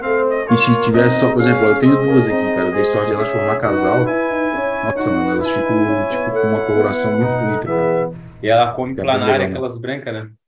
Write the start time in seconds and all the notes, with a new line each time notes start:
0.00 A3 C4 C5 F5
0.29 D#5
0.47 A#3 F4 A#4 C#5
0.93 C4 D#4 D#5
1.17 G#4
1.38 C#4 F5
1.82 G#3 C4 D#5
2.06 A#3 C#4
2.29 C4 D#4
2.72 G#3 G#4 C5
3.17 C#4 C#5 E5
3.62 D#4 F#4 B4 F#5
4.05 E4 G#5
4.29 D#4
4.53 C#4 C#5
4.95 D#4 F#4 F#5
5.19 B4
5.39 E4 G#5
5.63 D#4
5.85 C#4 C#5
6.10 B3
6.31 A3 F#5
6.74 B3 B4
7.21 B2 D#4
7.43 A4
7.65 E3 B3 G#4 E5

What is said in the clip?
E se tivesse só, por exemplo, eu tenho duas aqui, cara. Eu dei sorte de elas formar casal. Nossa, mano, elas ficam, tipo, com uma coloração muito bonita, cara. E ela come Fica planária, aquelas brancas, né?